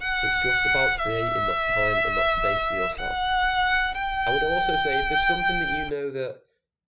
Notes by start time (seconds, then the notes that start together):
0.00 F#5
0.97 E5
2.97 F#5
3.94 G5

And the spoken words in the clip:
It's just about creating that time and that space for yourself. I would also say if there's something that you know that